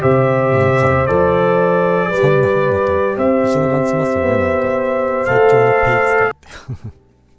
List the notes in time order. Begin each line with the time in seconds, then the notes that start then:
0.00 C3 G4 C5 E5
1.06 F3 A4 D5
2.09 G3 G4 B4
3.17 C4 C5 E5
4.21 B3
5.26 A3 A4 F5